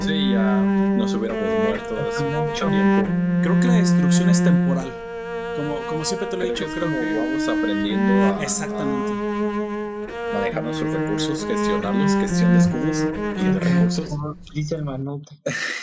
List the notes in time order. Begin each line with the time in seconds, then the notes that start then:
0.00 G3
1.31 A3
1.77 A#3
2.60 G3
3.07 F3
4.80 A#3
6.57 D#4
7.90 G3
8.33 G#3
10.09 A#3
10.52 D#3
11.38 G#3
11.84 G3
12.29 F3
12.70 D#3
13.15 G#3
13.35 F#3
13.58 F3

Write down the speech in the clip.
¿eh? sí, ya nos hubiéramos muerto hace Mucho. mucho tiempo. Creo que la destrucción es temporal. Como, como siempre te lo he Creo dicho, que creo como que. vamos aprendiendo a, Exactamente. a manejar nuestros recursos, gestionarlos, gestión de escudos y de recursos. Como dice el manote.